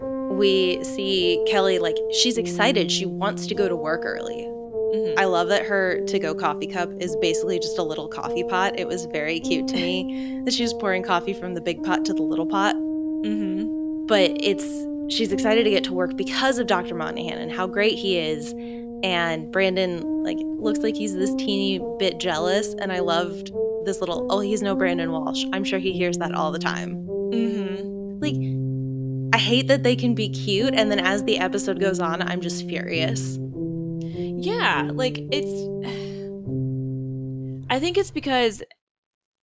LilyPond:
\new Staff \with { instrumentName = "tuba" } { \time 4/4 \tempo 4 = 51 c'4 a4 f4 ais4 | a4 g4 a4 ais4 | c'4 ais4 dis'2 | d'4 c'4 ais2~ |
ais4 dis'8 d'8 c'8 ais8 gis8 g8 | a8 b8 c'4 f4 g4 | c2 c'4 f4 | c8 e8 f8 d8 g4 c4 | }